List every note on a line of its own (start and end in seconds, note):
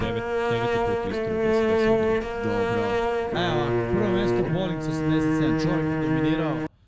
0.00 1.10 A#3
1.11 2.22 A3
2.22 3.32 A#3
3.32 4.43 A#2
4.47 6.67 D#3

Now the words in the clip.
devet, deveti put u istoriji da se desio rezultat. Dobro. Evo ovako, prvo mesto Bowlings 87. Čovek je dominirao